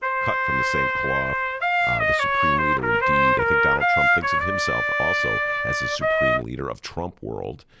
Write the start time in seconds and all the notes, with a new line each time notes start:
0.02 C5
1.60 F5
1.99 D#5
2.19 C#5
2.58 C5
2.82 A#4
3.01 C5
3.38 A#4
3.80 F5
4.22 C#5
4.39 D5
6.00 D#5